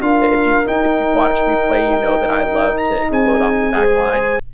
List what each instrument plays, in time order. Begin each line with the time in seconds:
0.00 tuba D4, trombone F4, horn A#4, trumpet F5
0.65 trombone D#4, tuba D#4, trumpet G5
2.77 trumpet A#5
3.09 tuba C4, horn G#4, trumpet G#5
3.73 tuba G#3, trombone G#4, horn C5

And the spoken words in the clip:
If you've if you've watched me play, you know that I love to explode off the back line.